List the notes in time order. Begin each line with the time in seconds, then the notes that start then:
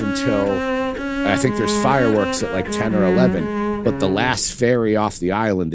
0.00 C#4
0.46 C4
0.97 C#4
1.45 G#3
1.91 C#4
2.16 C4
2.41 A#3
2.67 G#3
2.90 F#3
3.39 G#3
3.84 C#3